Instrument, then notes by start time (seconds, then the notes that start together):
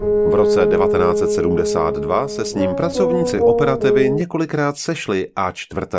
tuba
0.00 G#3
2.55 C#4
2.94 B3
3.38 A#3
3.79 G#3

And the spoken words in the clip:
V roce 1972 se s ním pracovníci operativy několikrát sešli a 4.